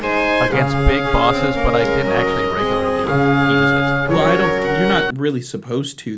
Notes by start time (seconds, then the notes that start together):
0.00 G#3 D#4 C5 G#5
0.51 C#3 C#4 G#4 F5
1.04 C#4
1.30 C4
1.55 A#3 A#4
1.81 G#3
2.04 F#3 D#5
2.55 G#3 C4 G#4
3.07 C#3 C#4 F5
4.09 F#3 A#4 C#5
4.64 F#5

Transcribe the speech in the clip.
against big bosses, but I didn't actually regularly use it. Well, I don't. You're not really supposed to.